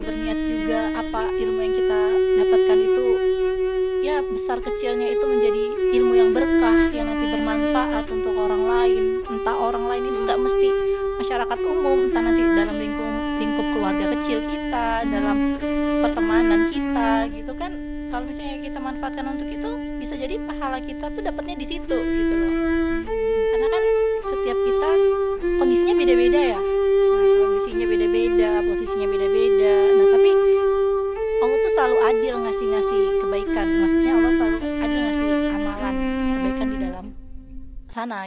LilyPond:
\new Staff \with { instrumentName = "viola" } { \time 4/4 \tempo 4 = 52 dis'4 fis'2. | gis'4 fis'8 e'8 d'4 fis'4 | g'2 fis'8 e'8 d'4~ | d'4 cis'8 d'8 e'8 cis'8 d'4~ |
d'2. e'4 | a'4 g'4 f'4 g'4 | f'4 g'2 a'4 | g'4 e'4 d'4 c'4 | }